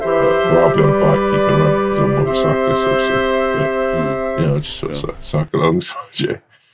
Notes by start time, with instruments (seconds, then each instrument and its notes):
0.00 bassoon E3, clarinet G4, oboe C5, flute E5
0.42 bassoon F3
0.73 bassoon G3, oboe B4, flute D5
2.24 bassoon C4, oboe C5, flute E5